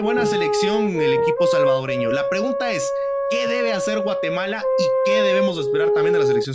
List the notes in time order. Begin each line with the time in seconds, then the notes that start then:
0.00 G#4
0.94 A#4
1.36 C5
1.85 C#5
4.60 C5
5.54 G#4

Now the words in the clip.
buena selección el equipo salvadoreño. La pregunta es, ¿qué debe hacer Guatemala y qué debemos esperar también de la selección